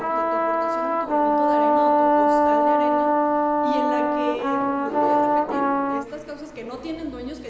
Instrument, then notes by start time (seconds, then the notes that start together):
trombone
0.00 E4
1.07 D4
4.42 C#4
4.92 D4
5.51 C#4